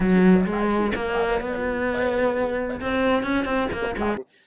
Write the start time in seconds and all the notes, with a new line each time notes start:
0.00 F#3
0.46 G#3
0.95 A#3
1.40 B3
2.80 C4
3.23 C#4
3.44 C4
3.72 A#3
3.97 G#3